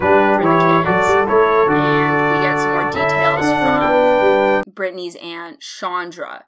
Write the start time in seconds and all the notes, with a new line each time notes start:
0.00 G3 D4 G4 B4
0.40 E3 E4 C#5
0.84 F#3 F#4 A4 D5
1.06 G3
1.26 A3 E4 C#5
1.66 D3 F#4 D5
2.94 C#4 E4 E5
3.36 D4 F#5
3.60 C4
3.80 B3 B4 G5
4.20 G3